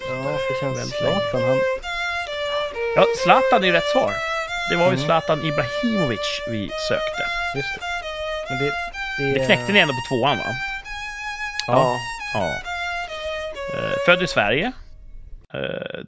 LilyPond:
\new Staff \with { instrumentName = "violin" } { \time 4/4 \tempo 4 = 133 c''2 d''4 c''4 | f''4 d''4 ais'4 c''4 | d''4 e''4 f''4 d''4~ | d''2~ d''8. dis''4 f''16~ |
f''8. g''8 f''8 dis''4 f''4 g''16~ | g''8. ais''2 g''4~ g''16 | gis''2 ais''4 gis''8 fis''8 | f''4 dis''4 cis''2 | }